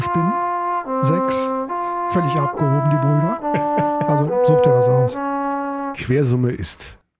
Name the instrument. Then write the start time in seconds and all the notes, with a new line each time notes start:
trombone
0.00 F4
0.85 C4
1.68 F4
2.56 E4
3.40 D4
4.27 B3
5.12 C#4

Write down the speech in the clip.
spinnen. 6, völlig abgehoben, die Brüder. Also sucht er was aus. Quersumme ist.